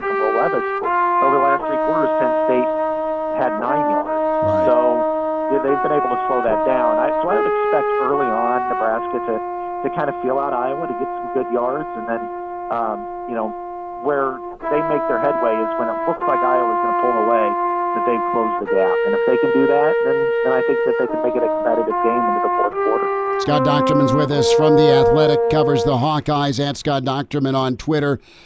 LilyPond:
\new Staff \with { instrumentName = "trombone" } { \time 4/4 \tempo 4 = 74 g'4 f'4 dis'2~ | dis'8 d'8 dis'2 fis'4 | dis'4 gis'4 fis'4 f'4~ | f'1~ |
f'2 e'2 | f'2. ais'4~ | ais'2 dis'4 f'4 | g'4 c'4 ais2 | }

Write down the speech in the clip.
from Will Levis. Over the last three quarters, Penn State had nine yards. Right. So they've been able to slow that down. I, so I would expect early on Nebraska to to kind of feel out Iowa to get some good yards, and then um, you know where they make their headway is when it looks like Iowa's going to pull away that they've closed the gap. And if they can do that, then then I think that they can make it a competitive game into the fourth quarter. Scott Dochterman's with us from the Athletic, covers the Hawkeyes at Scott Dochterman on Twitter.